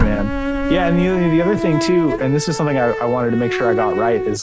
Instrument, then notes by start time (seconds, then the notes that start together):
cello
0.00 C#4
1.09 E4
2.19 A4
3.27 F#4